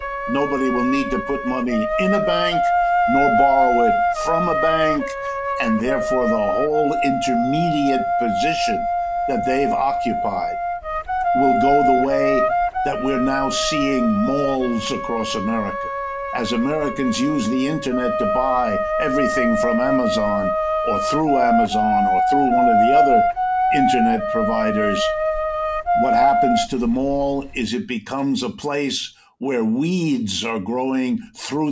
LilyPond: \new Staff \with { instrumentName = "flute" } { \time 4/4 \tempo 4 = 72 cis''2 dis''4 f''4~ | f''4 dis''4 cis''4 dis''4 | f''1~ | f''4 dis''16 fis''16 f''4 dis''8 f''16 fis''16 dis''8~ |
dis''4. cis''2~ cis''8~ | cis''4. dis''2~ dis''8~ | dis''4. f''8 fis''4 f''4 | fis''4 dis''2 f''4 | }